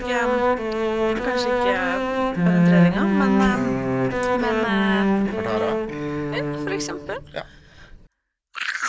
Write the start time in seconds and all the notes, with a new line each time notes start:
0.00 B3
0.57 A3
1.18 B3
1.76 C4
2.35 F3
2.92 G3
3.53 C3
4.11 B3
4.40 A3
4.67 G3
5.31 A3
5.88 D3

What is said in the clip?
ikke Kanskje ikke penetreringa, men eh, Men Partara? for eksempel. Ja,